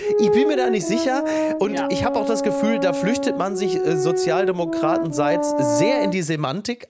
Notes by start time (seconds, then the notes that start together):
0.00 G#4
0.52 F#4
0.81 E4
1.08 D#4
1.60 C#4
3.47 F#4
4.57 E4
5.09 D4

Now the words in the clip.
Ich bin mir da nicht sicher. Und ja. ich habe auch das Gefühl, da flüchtet man sich äh, Sozialdemokratenseits sehr in die Semantik,